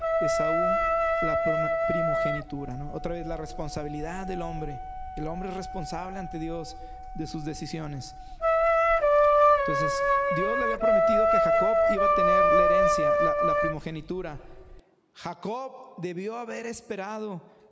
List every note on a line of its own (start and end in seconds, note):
0.00 2.40 E5
2.40 8.40 F#5
8.40 9.00 E5
9.01 9.57 D5
9.57 10.77 C#5
10.79 11.96 E5
11.96 13.76 D5